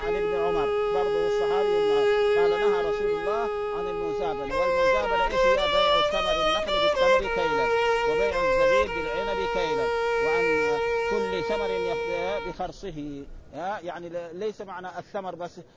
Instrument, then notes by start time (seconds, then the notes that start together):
violin
0.00 G#4
4.50 C5
5.02 A#4
5.31 C5
5.57 D5
6.10 D#5
6.67 D5
6.94 C5
7.22 A#4
8.31 C5
8.86 A#4